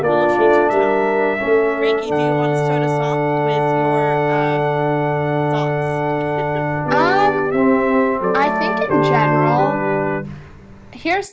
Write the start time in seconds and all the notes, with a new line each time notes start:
0.00 A#3 D4 F4 D5
0.37 A3
0.69 G3 A#4 E5
1.37 A3 C#4 A4
2.05 D3 D4 F#5
6.85 B3 G4 D5
7.51 C4 E5
7.57 C4
8.20 F#3 A4 D5
8.38 A3
8.87 D3 D4 G4 C5
9.22 F#4
9.56 G3 G4 B4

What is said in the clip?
a little change in tone. Frankie, do you want to start us off with your uh, thoughts? Um, I think in general, here's